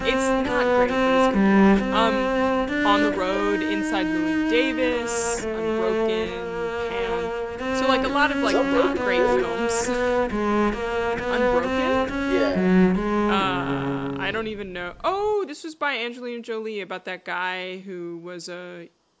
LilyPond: \new Staff \with { instrumentName = "cello" } { \time 4/4 \tempo 4 = 134 c'4 b4 c'4 g4 | c'2 d'4 dis'4~ | dis'2. ais4 | a2 ais2~ |
ais4 c'4 cis'2 | b4 ais4 b4 gis4 | ais4 b4 c'4 cis'4 | fis4 gis4 cis2 | }